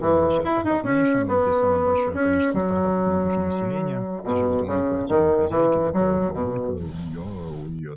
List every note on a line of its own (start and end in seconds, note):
0.00 0.42 E3
0.44 0.64 E4
0.64 0.83 D#4
0.83 1.25 C#4
1.28 2.12 B3
2.14 2.54 C#4
2.54 4.23 F#3
4.23 4.66 B2
4.66 5.08 C#3
5.08 5.49 D#3
5.49 5.92 E3
5.93 6.33 F#3
6.33 6.75 B2